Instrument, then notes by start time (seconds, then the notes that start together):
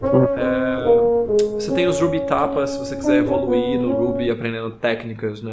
tuba
0.02 C#4
0.39 C4
0.85 A#3
1.27 G#3
1.68 C#4
3.04 D4
3.27 C#4
3.47 B3
3.86 C#4